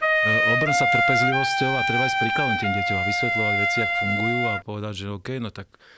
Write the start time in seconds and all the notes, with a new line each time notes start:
0.01 D#5
0.66 F5
1.32 G5
2.63 F5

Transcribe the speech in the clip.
E, Obrn sa trpezlivosťou a treba aj s príkladom tým deťom a vysvetľovať veci, ak fungujú a povedať, že OK, no tak